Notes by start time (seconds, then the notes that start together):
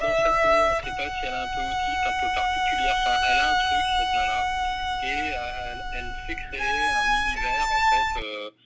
0.00 E5
0.83 F#5
6.58 G#5
7.36 A5